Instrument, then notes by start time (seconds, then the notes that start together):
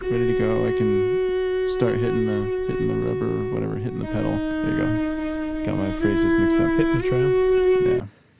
viola
0.01 F#4
4.01 D#4
6.00 E4
7.00 F#4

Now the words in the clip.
ready to go. I can start hitting the, hitting the rubber, whatever, hitting the pedal. There you go. Got my phrases mixed up. Hitting the trail. Yeah.